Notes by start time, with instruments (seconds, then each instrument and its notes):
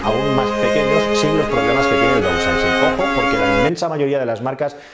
0.00 cello G#3, viola G#4, violin C5 D#5
1.49 cello C#4, violin C#5 F5
2.21 cello C4, violin D#5 F#5
2.98 cello C#4, violin C#5 F5
3.34 violin B4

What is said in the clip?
aún más pequeños sin los problemas que tiene el downsizing. Ojo, porque la inmensa mayoría de las marcas